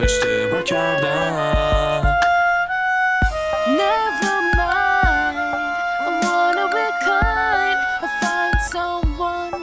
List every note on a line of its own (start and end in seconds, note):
0.00 0.67 B4
0.67 1.34 C#5
1.35 2.01 D#5
2.01 2.67 F5
2.67 3.31 F#5
3.31 3.97 D#5
4.04 4.67 G#5
4.67 5.33 F#5
5.34 7.34 F5
7.34 8.01 F#5
8.01 8.68 G#5